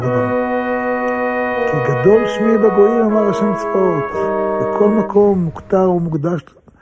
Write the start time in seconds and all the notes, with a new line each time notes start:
0.00 B3 F#4 B4 D#5
1.55 A#3
2.06 G#3 G#4
2.58 F#4
3.08 E4 A#4 C#5
3.57 G#4
4.10 G3 D#4 A#4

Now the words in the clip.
דבר. כי גדול שמי בגויים, אמר השם צבאות. בכל מקום מוכתר ומוקדש,